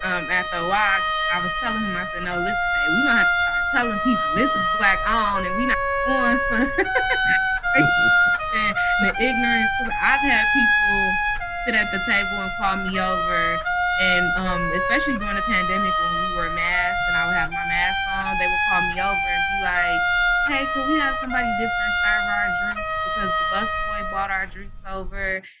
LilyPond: \new Staff \with { instrumentName = "oboe" } { \time 4/4 \tempo 4 = 79 dis''2. f''4~ | f''4 dis''2 cis''4~ | cis''4 fis''4 f''4 dis''8 f''8 | g''4 gis''2 f''4~ |
f''4 dis''4 f''4 cis''4 | dis''2 f''4 g''4 | gis''4 g''4 f''4 dis''4 | f''2 dis''2 | }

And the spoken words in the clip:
Um, after a while, I was telling him, I said, "No, listen, babe, we're gonna have to start telling people this is black on, and we not going for and the ignorance." Because I've had people sit at the table and call me over, and um, especially during the pandemic when we were masked and I would have my mask on, they would call me over and be like, hey, can we have somebody different serve our drinks because the bus boy bought our drinks over